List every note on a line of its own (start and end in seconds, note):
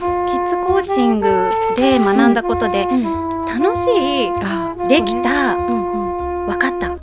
0.00 0.85 F4
0.85 1.15 G4
1.20 1.77 A4
1.77 2.37 G4
2.38 2.98 F4
2.99 3.55 E4
3.55 4.44 F4
4.44 4.74 E4
4.74 6.97 F4